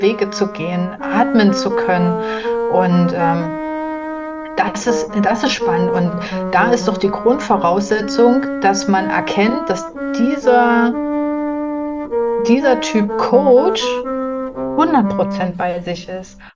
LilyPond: \new Staff \with { instrumentName = "bassoon" } { \time 4/4 \tempo 4 = 124 gis2 cis'4 c'8 ais8 | a4 ais4 c'8 cis'8 dis'4~ | dis'2 dis8 gis4 ais8~ | ais8 gis8 fis8 f8 fis8 gis4 cis8~ |
cis8 cis'2 dis'4 e'8~ | e'8 cis'4 a4 d'4.~ | d'4 ais4 dis'4 a8 g8 | a8 b8 c'4 c4 g4 | }